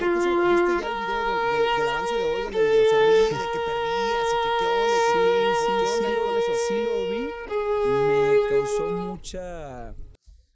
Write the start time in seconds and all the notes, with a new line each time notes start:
0.00 F4
0.82 A#4
2.53 A4
3.30 A#4
7.48 G#4